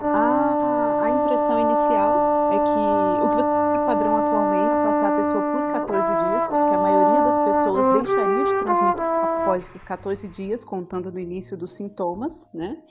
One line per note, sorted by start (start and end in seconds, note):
0.00 5.88 D4
5.89 6.50 E4
6.50 7.73 D4
7.73 8.04 C4
8.04 8.66 G4
8.66 8.96 F4
8.96 9.58 E4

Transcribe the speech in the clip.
A, a impressão inicial é que o que você padrão atualmente afastar a pessoa por 14 dias, porque a maioria das pessoas deixaria de transmitir após esses 14 dias, contando no início dos sintomas, né?